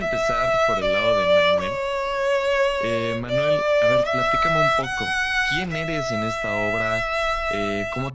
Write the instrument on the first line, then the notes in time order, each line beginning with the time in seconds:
violin
0.00 E5
0.81 D5
1.59 C#5
3.28 D5
4.05 E5
4.82 F#5
5.71 E5